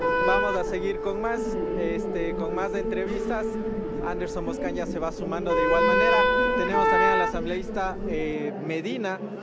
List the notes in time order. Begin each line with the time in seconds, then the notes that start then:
0.00 B4
0.58 A4
5.48 B4
6.72 A4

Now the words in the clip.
Vamos a seguir con más, este, con más de entrevistas. Anderson Moscán ya se va sumando de igual manera. Tenemos también al asambleísta eh, Medina,